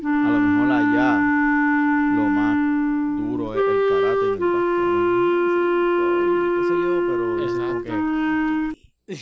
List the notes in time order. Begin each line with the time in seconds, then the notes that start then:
0.00 D4
3.53 G4
4.37 F4
7.85 D#4